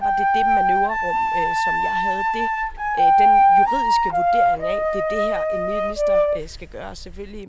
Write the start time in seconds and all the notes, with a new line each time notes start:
0.00 G5
0.88 A5
2.77 G#5
2.97 G5
3.65 A#5
4.11 F5
4.58 D#5
5.95 D5